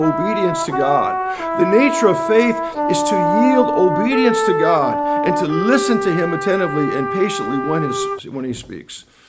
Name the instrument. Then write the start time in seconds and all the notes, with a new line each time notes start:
trombone
0.00 E4
0.71 F#4
1.38 E4
2.74 D4
4.10 A4
4.79 D4
5.48 G4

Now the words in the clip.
obedience to God. The nature of faith is to yield obedience to God and to listen to Him attentively and patiently when, his, when He speaks.